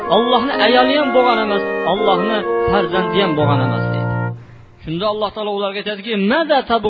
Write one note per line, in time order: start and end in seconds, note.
0.00 0.52 A#3
0.00 0.48 F4
0.00 0.50 A#4
0.00 0.51 C#5
0.50 1.00 C4
0.50 0.96 D#4
0.50 0.74 G#4
0.50 0.99 D#5
0.74 0.98 F#4
0.96 1.92 C#4
0.96 1.45 C#4
0.96 1.46 F5
1.03 1.45 F4
1.45 1.93 G3
1.45 1.93 A#4
1.45 1.94 D#5
1.95 2.42 A3
1.95 2.42 C4
1.95 3.14 F4
1.95 2.18 F5
2.18 2.40 D#5
2.40 2.89 A#3
2.40 2.88 C#5
2.89 3.37 F3
2.89 3.37 A3
2.89 3.39 C5
3.14 3.38 D#4
3.39 4.36 A#2
3.39 4.35 F3
3.39 4.35 D4
3.39 4.35 A#4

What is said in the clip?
Ollohni ayoli ham bo'lgan emas ollohni farzandi ham bo'lgan emas deydi. Shunda alloh taolo ularga aytadiki